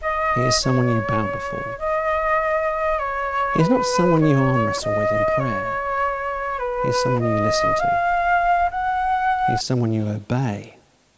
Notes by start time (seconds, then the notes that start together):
0.01 D#5
0.61 C#5
1.78 D#5
2.98 C#5
3.58 B4
4.20 C#5
4.82 D#5
5.39 C#5
6.58 B4
7.19 D#5
7.79 F5
8.71 F#5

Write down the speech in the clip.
he is someone you bow before. He's not someone you arm wrestle with in prayer. He's someone you listen to. He's someone you obey.